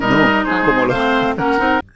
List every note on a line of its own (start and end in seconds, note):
0.00 0.45 G3
0.00 0.92 D#4
0.00 0.44 A#4
0.00 0.44 D#5
0.44 0.90 G#3
0.44 0.89 G#4
0.44 0.88 C5
0.88 1.35 A3
0.88 1.37 C4
0.88 1.34 C5
0.88 1.33 F5
1.37 1.59 A#3
1.37 1.58 C#4
1.37 1.81 A#4
1.37 1.81 F#5
1.58 1.81 C4
1.58 1.81 D#4